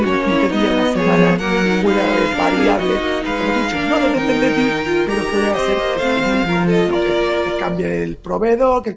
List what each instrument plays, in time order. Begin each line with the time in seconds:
0.00 cello A#3, viola C#4, violin F#4 C#5
0.29 violin E4
0.48 cello B3, viola B3, violin D#4 D#5
0.95 cello F3, violin G#4 C#5
1.38 cello F#3, viola A#3, violin A#4 F#5
1.65 viola D#4
1.85 cello G#3, violin B4 F5
2.32 cello A#3, viola D4, violin A#4
2.57 violin G#4
2.77 cello B3, viola D#4, violin F#4 D#5
2.99 cello A#3
3.24 cello G#3, violin B4 F5
3.71 cello A#3, viola D4, violin A#4
4.15 cello D#3, viola D#4, violin G5
4.85 viola F4
5.06 cello D#4, viola G4, violin A#5
5.31 cello D4
5.52 cello C4, violin C5 D#5
5.77 cello A#3
5.98 cello A3, viola C4, violin F5
6.23 cello G3
6.43 cello F3, viola F4, violin A#4
6.66 violin A4 D#5
6.89 cello A#3, violin A#4 D5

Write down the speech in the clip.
unos 15 días, una semana, puede haber variables que, como te he dicho, no dependen de ti, pero puede hacer que el cliente te compre, ¿no? Que, que cambie el proveedor, que,